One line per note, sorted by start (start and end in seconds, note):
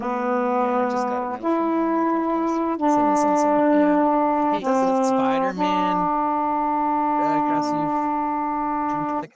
0.00 1.38 B3
1.39 2.77 E4
2.77 4.59 D4
4.59 5.52 C4
5.53 9.23 D4